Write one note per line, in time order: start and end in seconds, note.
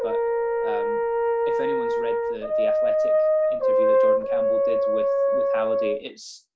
0.00 2.40 A#4
2.41 3.60 D#5
3.60 4.20 C5
4.21 6.01 C#5